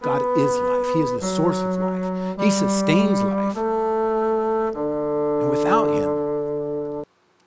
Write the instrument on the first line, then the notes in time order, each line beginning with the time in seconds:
bassoon
0.01 B3
1.20 F#3
2.36 G3
3.54 A3
4.73 D3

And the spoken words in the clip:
God is life. He is the source of life. He sustains life. And without him